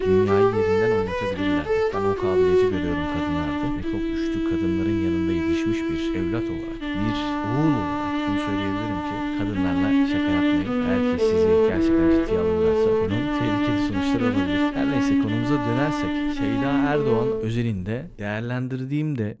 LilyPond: \new Staff \with { instrumentName = "viola" } { \time 4/4 \tempo 4 = 110 fis'8 g'8 a'4 b'8 d'8 a'8 g'8 | fis'4 d'2 e'4~ | e'1~ | e'8 d'2.~ d'8~ |
d'4. cis'4 d'4 b8~ | b8 a4 e4 a4. | d'4. cis'8 b16 cis'16 d'8 cis'4 | d'2 cis'4 a4 | }